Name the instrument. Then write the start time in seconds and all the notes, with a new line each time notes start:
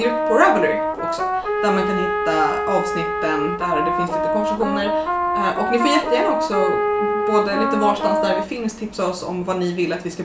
trombone
0.00 D#4
0.97 E4
1.19 F#4
1.45 G#4
3.60 F4
4.10 D#4
4.63 C#4
4.84 D#4
5.05 F4
5.55 F#4
5.79 F4
6.05 D#4
6.51 G#4
7.50 C#4
7.99 D#4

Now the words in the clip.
grupp på Ravelry också. Där man kan hitta avsnitten, där det finns lite konversationer. Eh, Och ni får jättegärna också, både lite varstans där vi finns, tipsa oss om vad ni vill att vi ska